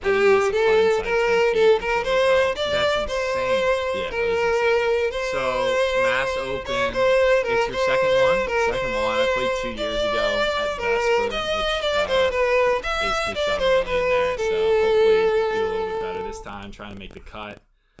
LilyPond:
\new Staff \with { instrumentName = "violin" } { \time 4/4 \tempo 4 = 117 g'4 a'4 ais'4 a'8 ais'8 | c''4 d''4 c''2 | ais'2 c''2~ | c''4 cis''8 c''4 ais'8 c''4~ |
c''8 ais'8 c''2 d''4~ | d''4 ais'4 dis''4 d''8 c''8 | b'4 e''4 d''8 c''8 b'4 | a'1 | }